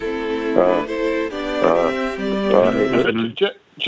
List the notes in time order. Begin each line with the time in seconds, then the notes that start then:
0.00 A3 C4 E4 A4
0.64 D4 B4
0.86 E4 A4 C5
1.29 B3 D4 G4 D5
1.74 C4 E5
2.17 G3 D5
2.43 B3
2.62 C3 C4 E5